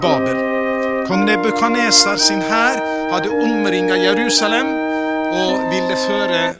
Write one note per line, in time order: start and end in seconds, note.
0.00 1.10 C4
0.00 1.09 G4
0.00 1.09 C5
0.00 1.09 D#5
1.09 2.19 D4
1.09 2.17 F4
1.09 5.47 A#4
1.09 2.18 F5
2.17 3.26 D#4
2.17 3.29 D#4
2.17 3.27 G5
3.28 4.35 A#3
3.28 4.38 D4
3.28 4.37 G#5
4.35 6.52 D#4
4.35 5.45 D#4
4.35 5.46 G5
5.45 6.52 C4
5.45 6.52 C5
5.45 6.52 A5